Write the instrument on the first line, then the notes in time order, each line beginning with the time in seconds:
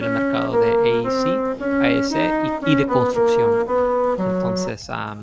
bassoon
0.00 C#4
0.52 A#3
1.03 C4
1.59 C#4
2.10 D#4
2.61 C#4
2.87 B3
3.14 A#3
3.66 B3
4.17 F#3